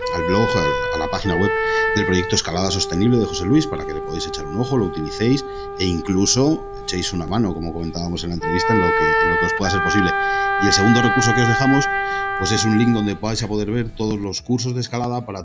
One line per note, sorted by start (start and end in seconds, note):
0.00 1.20 B4
1.23 2.42 A4
2.42 8.41 G4
8.41 9.61 A4
9.62 13.22 G4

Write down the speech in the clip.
blog, a la página web del proyecto Escalada Sostenible de José Luis para que le podáis echar un ojo, lo utilicéis e incluso echéis una mano, como comentábamos en la entrevista, en lo que, en lo que os pueda ser posible. Y el segundo recurso que os dejamos pues es un link donde vais a poder ver todos los cursos de escalada para